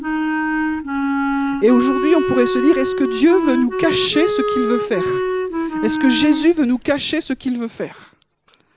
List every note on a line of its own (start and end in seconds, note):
0.00 0.81 D#4
0.82 1.63 C#4
1.64 3.24 F#4
3.24 3.64 E4
3.67 4.08 F#4
4.10 4.89 G#4
4.89 5.49 F#4
5.49 5.68 E4
5.68 6.49 D#4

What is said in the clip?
Et aujourd'hui, on pourrait se dire, est-ce que Dieu veut nous cacher ce qu'il veut faire? Est-ce que Jésus veut nous cacher ce qu'il veut faire?